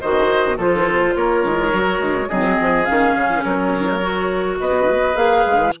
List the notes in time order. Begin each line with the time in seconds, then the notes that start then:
0.00 D#3 F#4 C5 D#5
0.57 F3 F4 A4 C5
1.15 A#3 A#4 C#5
1.44 G#3
1.72 F#3 F#4
1.99 G#3
2.28 F#3 C4 G#4 D#5
2.60 F3
2.85 D#3 C#4 F5
3.15 C#3
3.43 F#3 A#4 C#5
4.01 F#4
4.60 B3 B4 D#5
5.14 A#3 G#4 F5
5.46 G#3